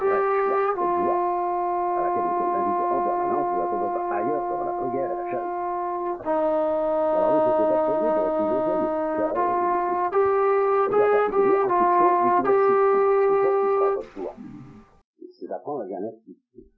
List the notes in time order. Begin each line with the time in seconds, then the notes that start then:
0.00 G4
0.75 F4
6.24 D#4
9.34 F4
10.12 G4
10.91 G#4
11.32 G4
11.68 F4
12.44 G4